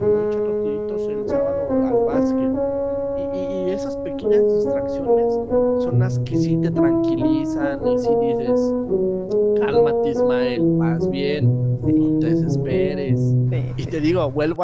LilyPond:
\new Staff \with { instrumentName = "tuba" } { \time 4/4 \tempo 4 = 142 gis2. cis'4 | c'8 ais8 c'4 cis'2~ | cis'2 gis4 cis'4 | ais4 b4 b,4 e4 |
e'4 dis'4 cis'8 b8 ais4 | b4 fis4 gis4 ais4 | b4 e4 fis4 b,4 | dis4 e8 cis8 fis4 b,4 | }